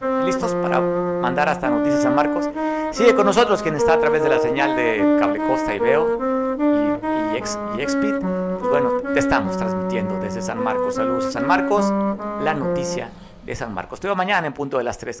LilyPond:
\new Staff \with { instrumentName = "bassoon" } { \time 4/4 \tempo 4 = 148 c'4 f2. | d'2~ d'16 dis'4 c'8.~ | c'16 gis4 ais4 dis4 dis'8.~ | dis'16 d'4 dis'4 ais4 c'8.~ |
c'16 d'4 dis'4 gis4 cis'8.~ | cis'16 fis4 b4 cis'4 fis8.~ | fis2 b4 c'4 | cis'4 g4 gis4 f4 | }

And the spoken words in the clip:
listos para mandar hasta Noticias San Marcos. Sigue con nosotros quien está a través de la señal de Cable Costa y Veo y, y, y Expit. Pues bueno, te estamos transmitiendo desde San Marcos. Saludos a San Marcos, la noticia de San Marcos. Te veo mañana en punto de las 3.